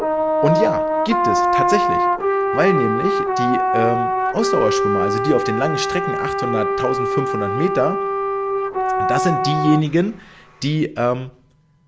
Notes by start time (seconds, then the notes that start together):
0.00 D#4
1.09 F4
2.20 G4
3.26 F#4
4.36 G4
8.74 F#4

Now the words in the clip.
Und ja, gibt es tatsächlich. Weil nämlich die ähm, Ausdauerschwimmer, also die auf den langen Strecken 800, 1500 Meter, das sind diejenigen, die ähm,